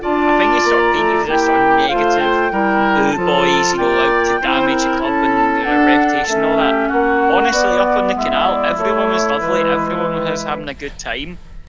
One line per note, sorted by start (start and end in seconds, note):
0.00 0.64 D4
0.00 1.25 F4
0.00 1.26 D5
0.00 0.64 A5
0.64 0.93 A#3
0.64 1.26 A#5
0.93 1.24 A3
1.25 1.88 A#3
1.25 1.89 E4
1.25 1.89 G4
1.25 1.88 G5
1.88 2.51 A3
1.88 2.51 F4
1.88 2.51 C5
1.88 2.18 F5
2.18 3.11 G5
2.51 3.14 G3
2.51 3.13 E4
2.51 3.14 A#4
3.11 3.78 F3
3.11 4.40 F4
3.11 3.77 A4
3.11 3.74 A5
3.76 4.40 A#3
3.76 4.40 D5
3.76 5.01 G5
4.40 5.02 C4
4.40 5.63 E4
4.40 4.69 C5
4.69 5.00 A#4
5.01 5.64 C#4
5.01 6.57 A4
5.01 5.63 A5
5.63 6.26 D4
5.63 6.26 F#5
6.26 6.89 A3
6.26 7.53 C#4
6.26 6.88 E5
6.57 6.88 G4
6.88 7.49 A#3
6.88 8.13 F#4
6.88 7.50 F#5
7.49 8.12 B3
7.49 8.76 B3
7.49 8.15 D5
8.15 8.77 G#3
8.15 10.67 E4
8.15 8.46 E5
8.46 8.77 D5
8.76 9.38 A3
8.76 9.39 A3
8.76 9.40 C#5
9.38 10.65 E3
9.38 10.63 G#3
9.38 10.65 B4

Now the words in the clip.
I think it's sort of painted in a sort of negative boo boys, you know, out to damage the club and you know, their reputation and all that. Honestly, up on the canal, everyone was lovely. Everyone was having a good time